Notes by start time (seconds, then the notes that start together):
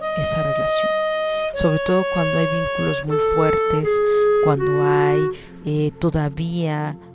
0.00 D#5
1.53 C#5
3.08 A4
3.82 G#4
4.56 F#4